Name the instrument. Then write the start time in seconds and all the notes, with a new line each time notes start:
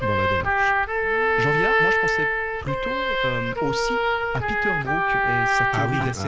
oboe
0.00 C5
0.44 G4
0.87 A4
2.67 C5
3.55 A#4
4.40 G#4
4.85 G4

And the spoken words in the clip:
dans la démarche. Jean Villard, moi je pensais plutôt euh, aussi à Peter Brook et sa Ah théorie oui, de la scène